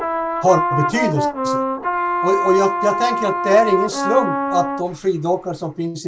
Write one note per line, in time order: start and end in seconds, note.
0.00 0.46 E4
0.47 0.93 F4
0.93 1.15 D#4
1.15 1.34 D4
1.34 1.80 C4
1.83 3.91 F4
3.91 4.84 C#4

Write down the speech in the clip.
har betydelse. Och, och jag, jag tänker att det är ingen slump att de skidåkare som finns